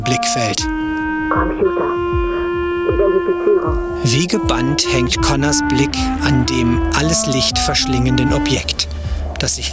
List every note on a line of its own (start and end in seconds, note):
0.00 0.54 A#3
0.57 1.61 D#4
1.61 4.29 F4
4.30 4.81 E4
4.81 5.08 F4
5.14 5.37 E4
5.37 5.91 D4
5.91 6.17 C4
6.17 6.44 D4
6.44 6.97 E4
6.98 7.50 A3
7.50 7.77 B3
7.78 8.05 C4
8.05 8.58 D4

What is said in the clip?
Blickfeld. Computer. Identifizierung. Wie gebannt hängt Connors Blick an dem alles Licht verschlingenden Objekt, das sich